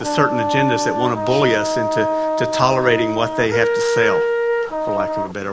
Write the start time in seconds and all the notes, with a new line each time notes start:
0.00 D4
1.13 D#4
3.50 A#4
4.70 D#4